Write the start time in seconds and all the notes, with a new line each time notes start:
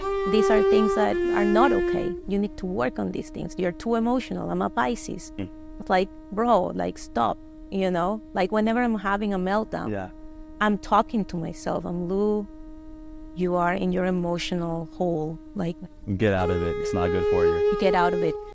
0.00 G4
1.11 F4
2.18 D#4
16.37 G#4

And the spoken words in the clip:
these are things that are not okay. You need to work on these things. You're too emotional. I'm a Pisces. Mm. It's like, bro, like stop. You know, like whenever I'm having a meltdown, yeah. I'm talking to myself. I'm Lu. You are in your emotional hole. Like get out of it. It's not good for you. You get out of it.